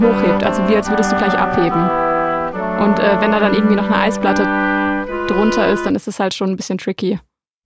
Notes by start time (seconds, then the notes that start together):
0.00 G2 G3 B3 D4
0.41 A3 C4
0.83 G3 B3 D4 G4
1.24 F#3
1.69 E3 E4
2.51 F#3 A3 D4 A4
3.36 G3 B4
4.21 D4 G4
5.07 G#3 F4 B4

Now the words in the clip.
hochhebt. Also wie als würdest du gleich abheben. Und äh, wenn da dann irgendwie noch eine Eisplatte drunter ist, dann ist es halt schon ein bisschen tricky.